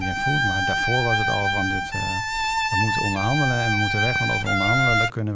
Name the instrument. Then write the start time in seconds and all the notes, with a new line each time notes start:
violin
0.00 G5
1.91 A5
3.16 G5
4.46 F5